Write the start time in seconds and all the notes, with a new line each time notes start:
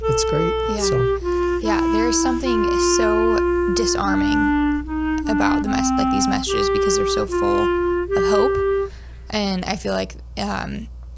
0.00 A4
0.78 G4
1.21 F4
1.61 E4
2.41 F4
4.02 D4
4.84 D#4
5.22 D4
5.63 C4
6.46 G4
7.28 F4
8.07 G4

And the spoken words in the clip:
It's great. Yeah. So, Yeah, there's something so disarming about the mess, like these messages, because they're so full of hope. And I feel like um,